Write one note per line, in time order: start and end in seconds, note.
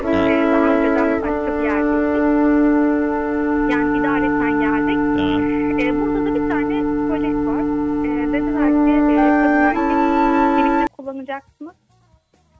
0.00 1.18 C#4
0.00 1.20 E4
0.00 10.87 A4
0.00 1.21 E5
1.21 9.72 D4
1.21 3.56 D4
1.21 9.14 F#5
3.56 8.55 D3
8.55 9.73 D4
9.14 9.73 G5
9.72 10.87 C#4
9.72 10.87 E4
9.72 10.87 A5